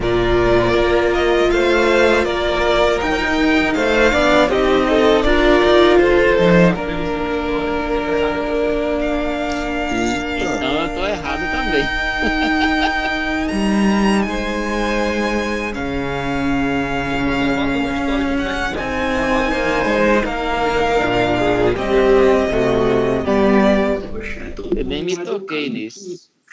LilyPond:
<<
  \new Staff \with { instrumentName = "violin" } { \time 4/4 \tempo 4 = 80 d''4. dis''8 f''4 d''4 | g''4 f''4 dis''4 d''4 | c''4 ais'2. | f''2. g''4~ |
g''2 ais''4 gis''4~ | gis''4 f''2.~ | f''8 fis''8 gis''2 f''4~ | f''4 dis''2 d''4 | }
  \new Staff \with { instrumentName = "violin" } { \time 4/4 ais'2 c''4 ais'4~ | ais'4 c''8 d''8 g'8 a'8 ais'4 | a'4 ais'2.~ | ais'1~ |
ais'2. c''4~ | c''4 gis'2.~ | gis'2 c''4 ais'4~ | ais'8 gis'8 g'4 fis'4 g'4 | }
  \new Staff \with { instrumentName = "viola" } { \time 4/4 f'1 | dis'4. d'8 dis'4 f'4~ | f'8 dis'8 d'2.~ | d'2. dis'4~ |
dis'1~ | dis'4 cis'2.~ | cis'4 dis'2. | d'4 g4 a4 b4 | }
  \new Staff \with { instrumentName = "cello" } { \time 4/4 ais,4 ais4 a4 ais4 | dis'4 a8 b8 c'4 d'8 dis'8 | f'8 f8 ais2.~ | ais2. dis'4~ |
dis'2 g4 gis4~ | gis4 cis2. | cis'4 c'4 ais8 gis8 ais4 | ais,4 c'4 c4 g4 | }
>>